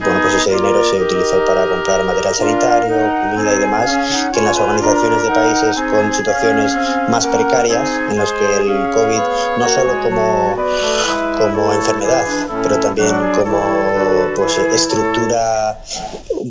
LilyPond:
<<
  \new Staff \with { instrumentName = "flute" } { \time 4/4 \tempo 4 = 125 dis''4 d''4 dis''2~ | dis''4 f''4 fis''4 gis''4 | f''8 fis''8 gis''4 ais''4 fis''4 | gis''4 f''2 fis''4 |
gis''2 f''2 | fis''8 gis''8 a''4 d''4 e''4 | cis''4 b'4 a'4 d''4 | cis''4 b'2 cis''4 | }
  \new Staff \with { instrumentName = "oboe" } { \time 4/4 gis'4 ais'2.~ | ais'2. gis'4~ | gis'4 cis''8 b'8 ais'2 | gis'2. ais'4 |
gis'4 c''4 cis''2~ | cis''2 b'2 | a'4 gis'4 e'4 fis'8 gis'8 | a'2 gis'4 a'4 | }
  \new Staff \with { instrumentName = "clarinet" } { \time 4/4 dis'4 f'4 g'2~ | g'4 f'4 dis'2 | cis'8 dis'8 f'2 dis'4~ | dis'4 cis'2. |
dis'4 gis'2. | fis'2. e'4~ | e'4. d'8 cis'4 d'4 | e'4 fis'4 e'2 | }
  \new Staff \with { instrumentName = "bassoon" } { \time 4/4 b4 ais4 dis2~ | dis4 d'4 dis'4 c'4 | cis'4 cis4 d'4 dis'4 | c'4 cis'4 c'4 ais4 |
c'4 gis4 cis'4 b4 | ais8 gis8 fis4 b8 a8 gis4 | a4 e4 a,4 fis4 | e4 d4 e4 a,4 | }
>>